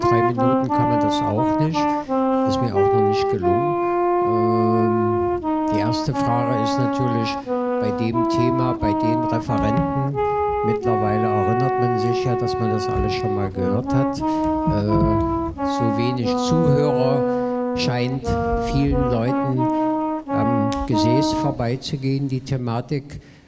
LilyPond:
\new Staff \with { instrumentName = "saxophone" } { \time 4/4 \tempo 4 = 89 f'8 c'8 d'4 dis'8 d'8 c'4 | g'4 f'2. | dis'4 cis'2 b4 | e'4 dis'4 cis'4 gis'4 |
fis'1 | b8 cis'8 dis'4 e'4 cis'4 | b2. ais4 | b8 cis'8 dis'4 cis'4 dis'4 | }